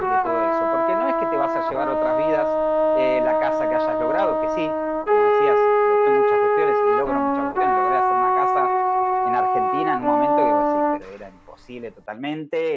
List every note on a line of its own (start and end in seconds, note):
0.00 0.25 F#4
0.25 1.74 E4
1.74 5.06 D#4
5.06 7.05 G#4
7.06 7.55 C#4
7.55 10.01 F#4
10.01 11.00 D4